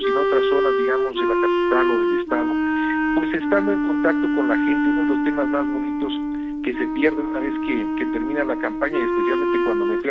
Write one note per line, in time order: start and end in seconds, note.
0.00 1.11 G4
1.13 2.24 F4
2.25 3.36 D#4
3.37 6.70 D4
6.70 8.91 D#4
8.91 10.02 F4